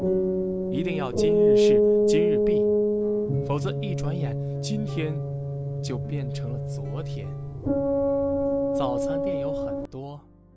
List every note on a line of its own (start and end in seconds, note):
0.00 1.09 F#3
1.16 3.28 G#3
3.28 7.65 C#3
7.66 9.84 C#4